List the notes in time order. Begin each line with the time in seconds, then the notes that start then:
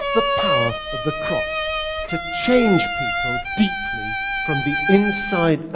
0.00 C#5
0.69 D#5
2.08 F5
3.44 G5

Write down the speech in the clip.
the power of the cross to change people deeply from the inside